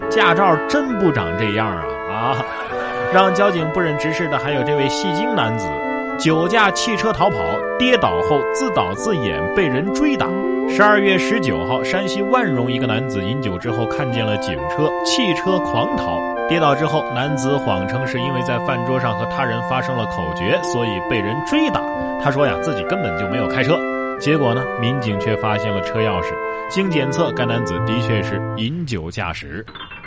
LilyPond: <<
  \new Staff \with { instrumentName = "trumpet" } { \time 4/4 \tempo 4 = 67 a'4 b'4 cis''4 d''4 | e''4 fis''4 e''4 d''4 | e''8 d''8 c''4 d''4 e''4~ | e''2.~ e''16 g''8.~ |
g''16 a''2 g''4.~ g''16~ | g''16 a''2.~ a''8.~ | a''4 g''8 f''8 e''4 d''4 | e''4 c''4 b'8 a'4. | }
  \new Staff \with { instrumentName = "horn" } { \time 4/4 e'2 a'4 b'4 | a'2. gis'8 a'8 | b'4 a'4 g'2~ | g'2.~ g'16 c''8.~ |
c''4~ c''16 d''2 c''8.~ | c''1 | d''2~ d''8 c''8 b'4~ | b'4. a'8 gis'4 e'4 | }
  \new Staff \with { instrumentName = "trombone" } { \time 4/4 cis'4 e'2 fis'4 | e'4 d'4.~ d'16 cis'16 f'4 | e'2 d'4 c'4~ | c'2.~ c'16 g'8 e'16~ |
e'16 f'2. e'8.~ | e'16 f'2.~ f'8.~ | f'4 g'2~ g'8 fis'8 | e'2 d'8 c'4. | }
  \new Staff \with { instrumentName = "tuba" } { \time 4/4 a4 gis4 a4 b4 | cis'4 d'4. c'8 b8 a8 | gis4 a4 b4 c'4~ | c'2.~ c'16 e'8 c'16~ |
c'16 f'8 e'8 d'8 c'8 ais4 c'8.~ | c'16 f2~ f8. f'8 e'8 | d'8 c'8 b4 c'4 g4 | gis4 a4 e4 a,4 | }
>>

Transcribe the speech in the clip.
驾照真不长这样啊啊！让交警不忍直视的还有这位戏精男子。酒驾汽车逃跑，跌倒后自导自演被人追打。十二月十九号，山西万荣一个男子饮酒之后看见了警车，汽车狂逃，跌倒之后，男子谎称是因为在饭桌上和他人发生了口角，所以被人追打。他说呀，自己根本就没有开车。结果呢，民警却发现了车钥匙，经检测，该男子的确是饮酒驾驶。